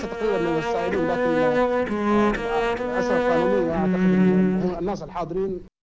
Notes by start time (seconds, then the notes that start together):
0.00 A#3
0.94 B3
1.88 G#3
2.35 A#3
2.77 B3
3.76 F#3